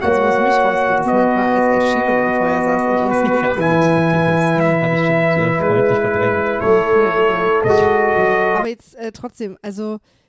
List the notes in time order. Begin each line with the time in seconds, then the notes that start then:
0.00 A#3 F#4 C#5 F#5
1.04 B3 B4 D#5
3.09 B4
3.56 E3 E4 G#5
4.59 E5
5.58 G#3 B4
6.60 A3 A4 C#5
7.63 G#3 F#4 D#5
8.16 F#3